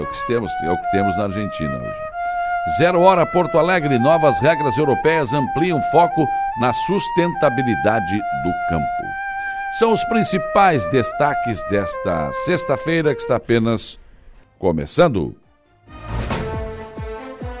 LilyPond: \new Staff \with { instrumentName = "flute" } { \time 4/4 \tempo 4 = 143 cis''4 fis''4 f''4 dis''4~ | dis''4 f''2 e''4~ | e''4 f''8 g''4 a''4 g''8 | ais''8 a''8 g''8 f''4 g''4 a''8~ |
a''8 ais''4 g''2 f''8~ | f''4. g''2 f''8~ | f''8 dis''4 d''8 dis''8 f''4 dis''8 | d''8 c''2~ c''8 ais'4 | }